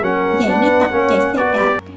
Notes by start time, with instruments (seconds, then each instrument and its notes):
0.00 tuba F#3, trombone C#4, horn A#4, trumpet F#5
0.45 tuba B3, trombone D4, horn B4
0.89 tuba A#3, trombone C#4, horn C#5
1.34 tuba B3, trombone F#4, horn B4, trumpet D5
1.57 trombone G4